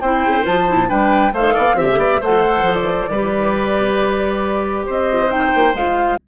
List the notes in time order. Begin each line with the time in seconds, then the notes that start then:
0.00 C4 E4 C5 G5
0.42 F3 F4 A5
0.67 E4
0.87 G3 D4 B4 G5
1.32 A3 A4 C5 F5
1.54 B3 D5
1.74 C4 G4 E5
1.98 B3 D5
2.20 A3 A4 C5 F#5
2.62 F3
2.74 D5
3.09 G3 G4 B4
4.85 C4 C5 D#5
5.28 D#4 G5
5.54 A#3
5.73 G#3 F4 F5